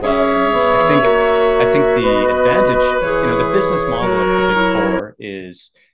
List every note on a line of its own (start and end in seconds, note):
0.00 0.52 C#4
0.00 1.00 G#4
0.00 2.01 C#5
0.00 2.02 E5
0.52 1.01 B3
1.01 2.01 A#3
1.01 3.01 F#4
2.01 3.01 B3
2.01 4.01 B4
2.01 3.00 D#5
3.00 4.00 E3
3.00 4.02 G#4
3.00 5.00 C#5
4.00 5.00 F#3
4.00 4.52 F#4
4.00 5.00 A#4
4.53 5.00 E4